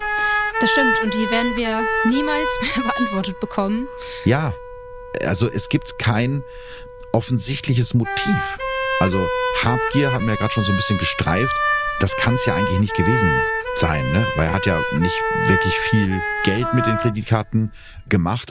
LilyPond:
\new Staff \with { instrumentName = "oboe" } { \time 4/4 \tempo 4 = 112 gis'4 a'4 b'4 a'4 | b'4 cis''4 b'2~ | b'1~ | b'2. g'4 |
c''4 b'4 a'8 b'8 cis''4~ | cis''4 d''4. c''8 b'4 | a'4. b'8 c''4 b'4 | a'2 gis'4 e'4 | }